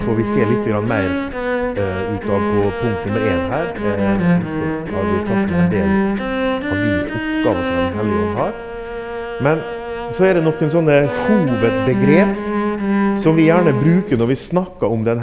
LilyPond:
\new Staff \with { instrumentName = "cello" } { \time 4/4 \tempo 4 = 136 gis2 cis'4 b4 | ais4 gis4 ais4 c'4 | ais8 gis8 g8 f8 dis4 gis4 | g8 f8 g4 c'4 d'4 |
dis'4 c'4 gis4 ais4~ | ais1~ | ais4 b4 c'4 g4 | gis4 g4 gis2 | }